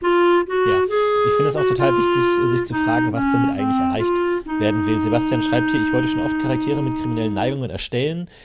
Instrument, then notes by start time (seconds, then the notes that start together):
clarinet
0.01 F4
0.46 F#4
0.87 G#4
1.54 F#4
1.77 F4
2.69 D#4
3.11 C#4
3.54 C4
3.96 F4
4.45 D#4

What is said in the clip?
Ja, ich finde es auch total wichtig, sich zu fragen, was damit eigentlich erreicht werden will. Sebastian schreibt hier, ich wollte schon oft Charaktere mit kriminellen Neigungen erstellen,